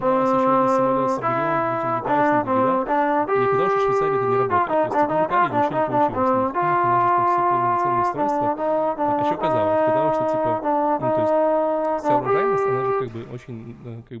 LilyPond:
\new Staff \with { instrumentName = "trombone" } { \time 4/4 \tempo 4 = 147 c'2. e'4~ | e'4 d'4 c'4 d'4 | g'2. f'8 dis'8 | d'8 dis'8 f'8 d'8 dis'8 d'8 c'4 |
f'1 | d'4 dis'4 d'4 dis'4~ | dis'2 d'4 dis'4~ | dis'4. d'8 g'2 | }